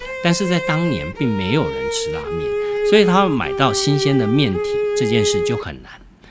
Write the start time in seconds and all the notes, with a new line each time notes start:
0.00 C5
1.15 A#4
2.24 G#4
3.42 G4
4.53 G#4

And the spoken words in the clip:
但是在当年，并没有人吃拉面，所以他买到新鲜的面体这件事就很难。